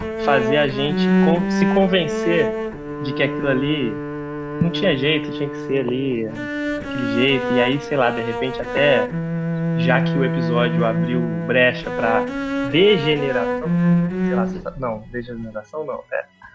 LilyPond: \new Staff \with { instrumentName = "cello" } { \time 4/4 \tempo 4 = 132 a4. gis8 fis4 g4 | a2 d2~ | d1~ | d2 d'4 cis'4 |
b4 ais2 b4 | e1~ | e2 b4 cis'4 | ais4 b4 f4 fis4 | }